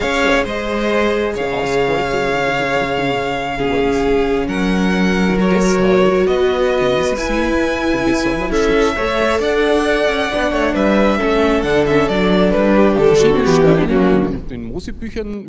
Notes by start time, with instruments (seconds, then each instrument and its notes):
0.00 cello C#4, viola G#4, violin C#5 F5
0.43 cello G#3, violin C5 D#5
1.34 cello C#3, violin C#5 F5
3.57 viola C#4, violin G#4
4.47 cello F#3, violin A#4 F#5
5.36 viola F#4, violin C#5
6.26 cello B3, violin B4 D#5
7.17 viola E4, cello E4, violin G#5
8.50 cello C#4, violin A4 E5
8.95 cello A3, viola A4, violin C#5
9.39 cello D4, violin D5 F#5
10.07 cello C#4
10.30 cello B3, viola D4
10.51 cello A3, violin C#5
10.74 cello G3, violin B4 E5
11.17 cello A3, viola C#4, violin A4
11.61 cello D3, viola D4, violin F#5
11.86 viola C#4, violin E5
12.08 cello F#3, viola D4, violin D5
12.50 cello G3, violin B4
12.76 violin G4
12.97 cello D3, violin A4
13.19 violin F#4
13.33 viola C4
13.43 cello E3, viola B3, violin G4
13.65 viola C#4, violin E4
13.75 viola B3, violin D4
13.87 cello F#3, viola A#3, violin C#4 F#4